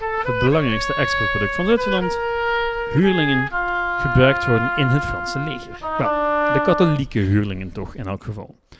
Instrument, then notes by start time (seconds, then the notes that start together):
oboe
0.00 A4
0.24 B4
0.51 C#5
1.76 B4
2.01 A#4
3.02 G#4
3.50 F4
5.81 D#4
6.02 D4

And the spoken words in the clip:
het belangrijkste exportproduct van Zwitserland, huurlingen, gebruikt worden in het Franse leger. Wel, de katholieke huurlingen toch in elk geval.